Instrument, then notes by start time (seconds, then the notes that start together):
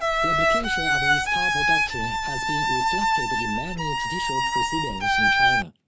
violin
0.00 E5
0.63 F#5
1.26 G#5
1.89 A5
3.78 A#5
5.00 G5